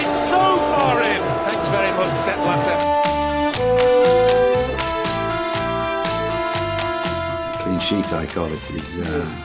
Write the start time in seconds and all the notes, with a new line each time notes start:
0.00 D4
1.18 E4
2.36 D4
3.55 B3
4.73 E4